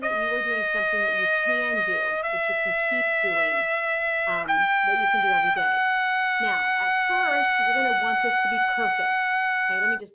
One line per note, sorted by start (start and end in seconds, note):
0.02 2.22 D#5
2.22 4.44 E5
4.47 5.56 G5
5.56 10.00 F#5